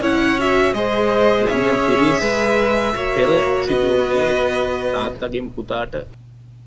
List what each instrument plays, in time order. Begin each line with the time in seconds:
0.00 cello C#4, viola E4, violin C#5 F#5
0.38 viola F#4, violin E5
0.73 cello G#3, viola G#4, violin C5 D#5
1.46 cello C#4, violin C#5 E5
2.21 cello G#3, violin B4
2.93 cello A#3, viola F#4, violin C#5
3.66 cello B3, violin B4 D#5